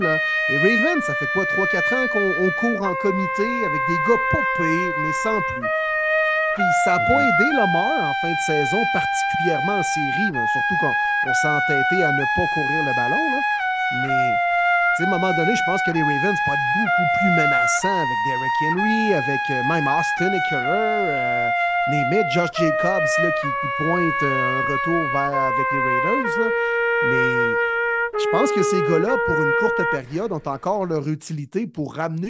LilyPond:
\new Staff \with { instrumentName = "trumpet" } { \time 4/4 \tempo 4 = 64 dis''4 d''2 c''4~ | c''2 dis''4 f''4 | g''2. gis''4 | fis''4 gis''4. fis''8 f''4 |
fis''4 gis''4 f''4 ais''4 | gis''4. fis''8 f''2 | dis''4 cis''2 c''4 | ais'2 gis'4 ais'4 | }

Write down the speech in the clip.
Là. Les Ravens, ça fait quoi, 3-4 ans qu'on on court en comité avec des gars pas pires, mais sans plus. Puis ça n'a pas Mhm. aidé Lamar en fin de saison, particulièrement en série, mais surtout quand on s'est entêté à ne pas courir le ballon. Là. Mais à un moment donné, je pense que les Ravens pourraient être beaucoup plus menaçants avec Derrick Henry, avec euh, même Austin Eckler, euh, name it, Josh Jacobs là, qui, qui pointe euh, un retour vers, avec les Raiders. là. Mais je pense que ces gars-là, pour une courte période, ont encore leur utilité pour ramener